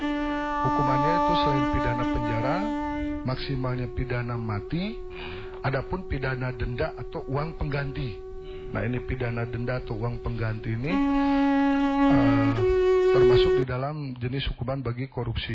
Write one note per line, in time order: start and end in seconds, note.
0.00 3.27 D4
3.27 10.89 F#4
10.89 12.53 C#4
12.57 13.63 F#4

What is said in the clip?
hukumannya itu selain pidana penjara, maksimalnya pidana mati, adapun pidana denda atau uang pengganti. Nah ini pidana denda atau uang pengganti ini uh, termasuk di dalam jenis hukuman bagi korupsi.